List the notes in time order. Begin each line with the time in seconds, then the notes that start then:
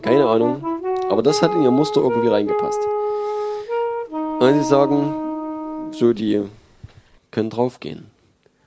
0.00 E4
0.37 D4
0.59 E4
0.80 F#4
1.23 G#4
2.04 A#4
2.43 G#4
3.66 A#4
4.07 D#4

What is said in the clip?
Keine Ahnung. Aber das hat in ihr Muster irgendwie reingepasst. Und sie sagen, so, die können draufgehen.